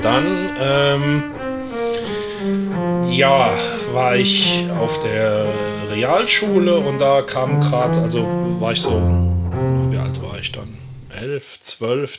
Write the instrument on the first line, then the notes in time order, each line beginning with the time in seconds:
double bass
0.00 D4
0.68 D#4
0.99 D4
1.37 C4
1.70 A#3
2.05 G#3
2.39 G3
2.73 F3
3.42 A#3
3.76 G#3
4.08 G3
4.43 F3
4.76 D#3
5.45 G#3
6.48 G3
6.79 G#3
7.47 D3
7.84 E3
8.16 F3
8.86 F2
9.53 C3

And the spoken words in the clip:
Dann, ähm, ja, war ich auf der Realschule und da kam gerade, also war ich so, wie alt war ich dann? Elf, zwölf.